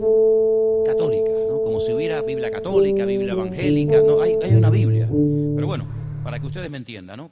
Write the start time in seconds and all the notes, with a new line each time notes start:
0.00 A3
2.71 G3
3.29 F#3
3.61 D3
3.87 A3
4.48 A2
5.10 D3